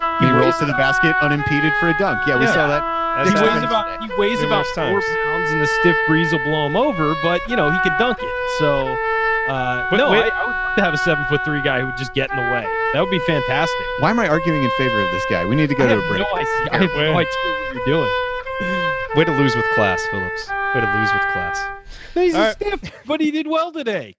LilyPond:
\new Staff \with { instrumentName = "oboe" } { \time 4/4 \tempo 4 = 88 e'4 fis'4 gis'4 fis'4 | e'2 b'4 a'4~ | a'2 cis''4 fis'4 | b'4 a'4 fis'2~ |
fis'2 g'8 a'8 b'4~ | b'4 c''2 b'4 | a'8 b'8 c''4 b'4 c''4 | a'2 g'2 | }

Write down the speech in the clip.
He, rolls to the basket unimpeded for a dunk. Yeah, we Yeah. saw that. That's He Six weighs times about today. he weighs about four times. pounds and the stiff breeze will blow him over, but you know, he can dunk it. So uh But no, wait- I, I would love to have a seven foot three guy who would just get in the way. That would be fantastic. Why am I arguing in favor of this guy? We need to go I to a break. no This is idea. I have terrible. no idea what you're doing. Way to lose with class, Phillips. Way to lose with class. He's All a right. stiff, but he did well today.